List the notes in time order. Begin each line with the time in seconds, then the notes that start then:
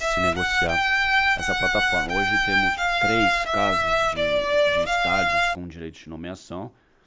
0.00 E5
0.36 F#5
0.68 G5
1.38 F#5
2.09 G5
2.77 F5
3.45 E5
4.16 D5
4.86 F5